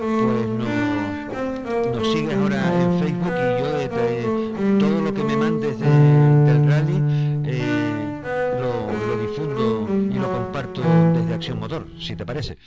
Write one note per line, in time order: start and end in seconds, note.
0.00 0.65 A3
0.65 1.29 D4
1.33 1.65 C4
1.65 1.97 A#3
1.97 2.29 A3
2.29 2.61 G3
2.62 3.26 F3
3.26 3.90 B3
3.90 4.22 A#3
4.22 4.55 A3
4.55 5.19 G3
5.19 5.82 A3
5.82 7.59 D3
7.59 8.23 D4
8.23 8.88 B3
8.90 9.55 G#3
9.55 9.85 A3
9.85 10.17 G3
10.17 10.82 F#3
10.82 11.46 E3